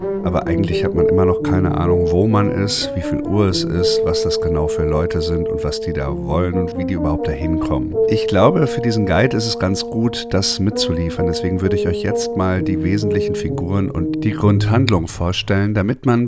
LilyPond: \new Staff \with { instrumentName = "tuba" } { \time 4/4 \tempo 4 = 129 g8 fis8 e8 g8 a4 d4 | a4 b4 cis'8 d'8 e'8 e8 | a1~ | a4 f4 ais8 c'8 d'8 ais8 |
dis'4 a4 ais2~ | ais2. b4 | ais4 gis4 ais4 dis4 | gis4 cis4 dis4 gis,4 | }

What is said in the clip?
aber eigentlich hat man immer noch keine Ahnung, wo man ist, wie viel Uhr es ist, was das genau für Leute sind und was die da wollen und wie die überhaupt da hinkommen. Ich glaube, für diesen Guide ist es ganz gut, das mitzuliefern. Deswegen würde ich euch jetzt mal die wesentlichen Figuren und die Grundhandlung vorstellen, damit man